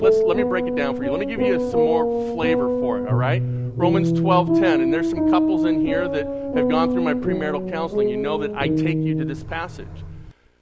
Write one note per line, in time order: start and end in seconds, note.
0.00 0.33 A3
0.33 1.01 B3
1.01 1.36 C#4
1.38 1.71 B3
1.71 2.40 A#3
2.41 3.08 B3
3.08 3.77 B2
3.78 4.46 E3
4.46 5.15 E4
5.16 5.85 D#4
5.86 6.53 C#4
6.53 7.22 B3
7.24 7.90 F#3
7.90 8.59 G#3
8.61 9.29 D#3